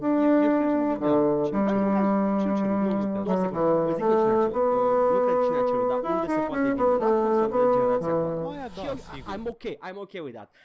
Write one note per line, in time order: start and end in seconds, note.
0.00 0.99 D4
0.99 1.49 D3
1.52 3.26 G3
3.26 3.51 F#3
3.52 3.98 E3
3.98 4.48 A3
4.52 6.02 B3
6.02 6.26 E4
6.26 6.50 D#4
6.50 6.75 C#4
6.77 6.99 B3
6.99 7.49 A3
7.50 8.00 B3
8.00 8.50 E3